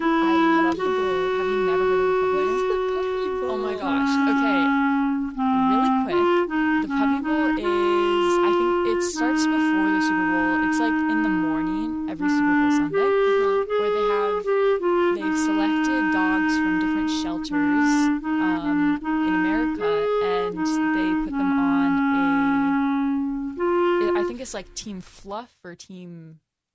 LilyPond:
\new Staff \with { instrumentName = "clarinet" } { \time 4/4 \tempo 4 = 79 e'4 fis'2.~ | fis'4 cis'2 c'4 | f'8 dis'8 cis'8 dis'8 f'2 | dis'1 |
d'4 g'4 gis'4 g'8 f'8 | dis'2. d'4 | dis'8 d'8 dis'4 gis'4 dis'4 | cis'2. f'4 | }